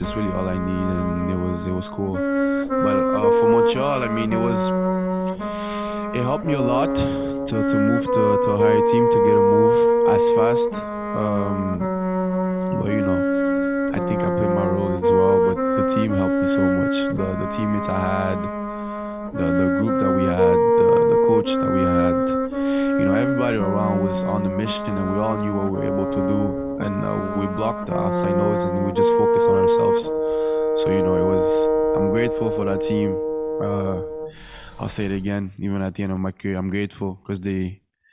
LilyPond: \new Staff \with { instrumentName = "bassoon" } { \time 4/4 \tempo 4 = 56 gis2 cis'8 c'8 ais8 gis8 | fis4 gis4 cis4 cis'8 b8 | ais2 gis4 fis4 | cis'4 f4 ais8 c'8 cis'4 |
gis2 cis'8 c'8 ais4 | c'4 cis'4 fis4 gis4 | cis4 gis4 f4 ais4 | dis1 | }